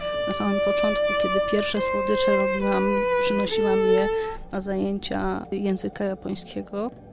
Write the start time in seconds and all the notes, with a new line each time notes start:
0.00 D5
1.74 C5
2.60 B4
3.49 A4